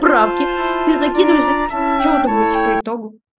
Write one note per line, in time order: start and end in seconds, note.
0.00 1.68 F4
0.00 0.56 F4
0.00 1.13 C5
0.00 1.14 A5
0.56 1.12 E4
1.13 1.70 D4
1.13 1.69 D5
1.13 1.70 A#5
1.69 2.28 C#4
1.69 1.99 E4
1.69 2.25 E5
1.69 1.99 A5
1.99 2.27 D4
1.99 2.25 G5
2.25 2.81 A3
2.25 2.81 E4
2.25 2.81 C#5
2.25 2.54 A5
2.54 2.81 G5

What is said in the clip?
правки, ты закидываешь, зак... что вы думаете по итогу?